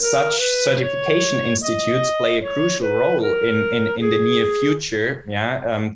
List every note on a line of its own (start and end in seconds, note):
0.00 0.38 A#4
0.38 0.78 B4
0.80 1.60 C#5
1.60 2.40 D#5
2.41 2.80 C#5
2.80 3.20 B4
3.21 3.99 A#4
3.99 4.79 G#4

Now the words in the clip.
such certification institutes play a crucial role in in, in the near future yeah um,